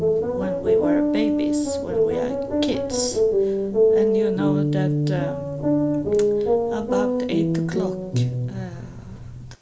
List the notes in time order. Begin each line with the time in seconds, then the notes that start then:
0.00 A3
0.22 B3
0.41 C#4
0.65 A3
0.81 D4
1.64 C#4
1.90 A3
2.10 B3
2.28 C#4
2.50 D4
2.73 C#4
2.90 B3
3.13 A3
3.31 G3
3.73 A3
4.36 D3
5.17 C#4
5.62 D4
6.05 G#3
6.45 A#3
6.88 B3
7.29 E3
7.74 F#3
8.12 B2